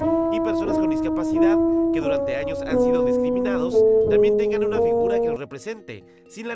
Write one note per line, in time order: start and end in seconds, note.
0.00 0.67 E4
0.69 1.35 D#4
1.35 2.01 E4
2.01 2.69 C#4
2.70 3.71 B3
3.72 4.05 A3
4.06 4.73 G#3
4.73 5.36 A#3